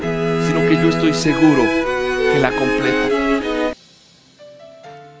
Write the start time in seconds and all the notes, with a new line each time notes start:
0.00 E3 B3 G#4 E5
1.22 E4 B4 G#5
1.83 B3 F#4 F#5
2.17 A4
2.45 C4 D#4 G#4 G#5
2.80 F#5
3.09 C#4 E5
3.40 B3 D#4 D#5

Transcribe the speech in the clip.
sino que yo estoy seguro que la completa.